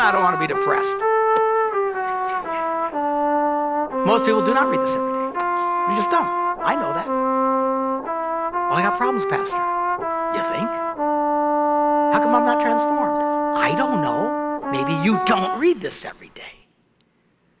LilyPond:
\new Staff \with { instrumentName = "trombone" } { \time 4/4 \tempo 4 = 123 fis'4 g'4 a'4. g'8 | fis'4 e'4 d'2 | c'2. f'4~ | f'4. e'4 c'4.~ |
c'8 e'4 f'4 g'4 f'8~ | f'8 e'2 d'4.~ | d'1~ | d'2 cis'4 fis'4 | }